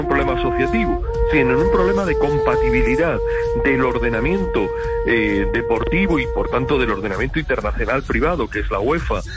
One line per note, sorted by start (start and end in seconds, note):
0.01 1.03 F4
1.04 2.05 A#4
2.05 3.05 A4
3.05 7.10 A#4